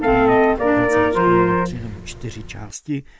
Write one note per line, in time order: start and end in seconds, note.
0.00 0.57 A3
0.00 0.59 C4
0.00 0.56 A4
0.00 0.27 F5
0.27 0.55 D#5
0.58 1.14 A#3
0.58 0.88 D4
0.58 1.71 A#4
0.58 1.14 D5
0.88 1.11 D#4
1.11 1.70 F3
1.11 1.67 F4
1.11 1.70 C5